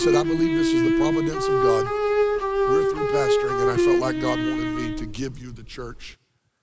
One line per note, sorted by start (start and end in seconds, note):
0.00 0.24 F4
0.24 1.32 E4
1.33 1.85 G4
1.85 2.39 G#4
2.40 2.94 G4
2.96 3.48 G#4
3.48 3.74 G4
3.74 4.01 F4
4.01 5.09 D#4